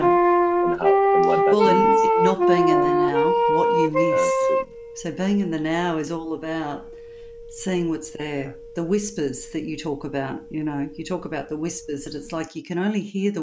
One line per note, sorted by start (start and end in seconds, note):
0.00 0.77 F4
0.81 1.56 G4
1.56 2.34 A4
2.35 3.11 F4
3.11 3.89 A#4
3.93 4.65 C5
4.65 12.44 A#4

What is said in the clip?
Um, and how and what that well, means. not being in um, the now, what you miss. Uh, so being in the now is all about seeing what's there, the whispers that you talk about. You know, you talk about the whispers, that it's like you can only hear the